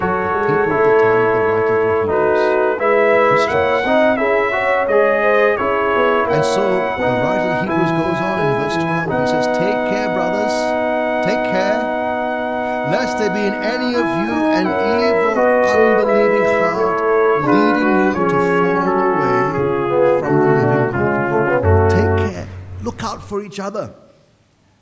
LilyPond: <<
  \new Staff \with { instrumentName = "trumpet" } { \time 4/4 \tempo 4 = 86 cis''2. b'4 | e''4 fis''4 e''4 dis''4 | cis''4 fis''2 gis''4~ | gis''4 fis''2.~ |
fis''1 | gis''4 fis''8 e''8 dis''4 e''4 | cis''4 b'4 cis''4 a'4 | gis'4 fis'4 f'4 fis'4 | }
  \new Staff \with { instrumentName = "horn" } { \time 4/4 a'2. fis'4 | b'4 cis''8 dis''8 gis'8 cis''4 c''8 | gis'4 cis''4 b'2~ | b'1~ |
b'1~ | b'4 ais'4 b'2 | a'4 gis'8 fis'8 gis'4 fis'4 | f'4 fis'8 d'8 cis'2 | }
  \new Staff \with { instrumentName = "trombone" } { \time 4/4 fis'4 e'2 dis'4 | e'4. dis'8 e'8 fis'8 gis'4 | e'2 dis'4 e'4~ | e'4 dis'2.~ |
dis'1 | e'8 dis'8 e'4 fis'4 e'4~ | e'4 f'8 fis'8 cis'2~ | cis'8 b8 a4 gis8 a16 b16 a4 | }
  \new Staff \with { instrumentName = "tuba" } { \time 4/4 fis8 gis8 a2. | gis4 ais8 c'8 cis'4 gis4 | cis'8 b8 ais4 b4 e8 fis8 | gis8 e8 b2.~ |
b1 | e'8 dis'8 cis'4 b8 a8 gis4 | a4 d'4 f4 fis4 | cis4 d8 b,8 cis4 fis,4 | }
>>